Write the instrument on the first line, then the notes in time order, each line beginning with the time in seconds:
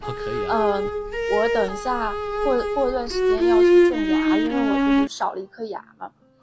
viola
0.02 G#4
1.12 A#4
1.67 G#4
3.10 F#4
3.38 F4
3.92 D#4
4.50 C#4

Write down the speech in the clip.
哦，可以啊。嗯，我等一下过过段时间要去种牙，因为我就是少了一颗牙嘛。